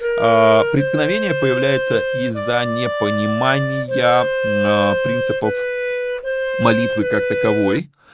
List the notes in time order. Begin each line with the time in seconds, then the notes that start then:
0.00 A#4
0.76 C5
2.33 D5
3.88 C5
5.42 B4
6.23 C5
7.00 B4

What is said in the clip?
а, преткновение появляется из-за непонимания а, принципов молитвы как таковой